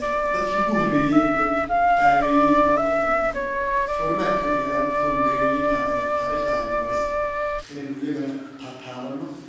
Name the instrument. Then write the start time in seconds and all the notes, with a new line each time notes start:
flute
0.01 D5
1.11 E5
1.68 F5
2.21 D5
2.76 E5
3.34 C#5
3.87 D5